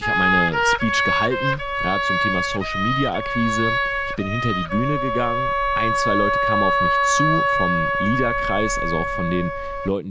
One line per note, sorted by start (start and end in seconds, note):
0.01 0.52 G#4
0.52 0.78 A#4
0.79 1.29 C#5
1.29 1.56 C5
1.58 2.59 C#5
2.59 3.12 D#5
3.13 4.17 C#5
4.17 4.69 D#5
4.69 9.90 C#5